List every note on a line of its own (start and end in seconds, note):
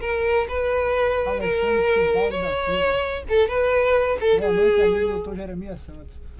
0.00 0.47 A#4
0.48 1.40 B4
1.40 2.30 A#4
2.30 3.23 C#5
3.29 3.48 A4
3.48 4.18 B4
4.20 4.41 A4
4.41 5.34 G#4